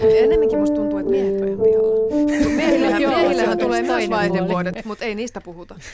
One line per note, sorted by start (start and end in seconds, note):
0.00 0.51 A3
0.51 1.04 D4
1.04 1.57 G3
1.58 2.10 A3
2.10 2.62 D4
2.62 3.14 E4
3.15 4.18 F4
4.18 4.71 F3